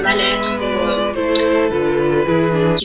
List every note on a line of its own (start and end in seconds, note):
0.00 1.14 G#3
0.00 1.11 B3
0.00 1.14 B4
0.00 0.58 E5
0.60 1.14 D5
1.14 1.70 A3
1.14 1.70 E4
1.14 2.25 A4
1.14 1.69 C5
1.69 2.25 D3
1.69 2.26 F4
1.69 2.80 B4
2.25 2.80 E3
2.25 2.51 E4
2.25 2.80 G#4
2.51 2.79 D4